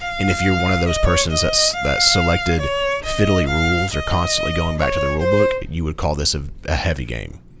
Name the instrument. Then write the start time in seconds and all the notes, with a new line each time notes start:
violin
0.00 F5
0.86 D#5
1.04 C#5
1.30 D#5
1.73 F5
2.58 C#5
3.03 D#5
3.46 F5
3.91 D#5
4.79 C#5
5.19 C5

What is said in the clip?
and if you're one of those persons that's that selected fiddly rules or constantly going back to the rule book, you would call this a, a heavy game.